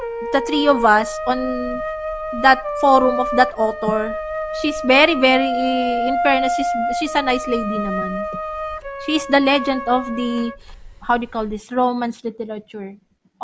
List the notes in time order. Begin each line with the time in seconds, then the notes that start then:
0.00 A#4
0.90 D#5
2.63 D5
3.54 D#5
5.28 F5
7.03 D#5
8.82 C#5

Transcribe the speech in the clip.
the three of us, on that forum of that author. She's very, very, in fairness, she's, she's a nice lady naman. She's the legend of the, how do you call this, romance literature.